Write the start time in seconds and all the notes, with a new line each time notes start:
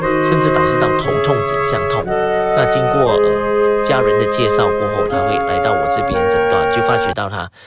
0.00 D#3 F#4 C5 D#5
1.00 C#3 G#4 C#5 E5
2.03 F#3 A4 D#5 F#5
3.06 G#3 G#4 C5 D#5
5.09 C#4 C#5 F5
6.11 A#3 A#4 G5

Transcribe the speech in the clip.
甚至导致到头痛、颈项痛。那经过呃家人的介绍过后，他会来到我这边诊断，就发觉到他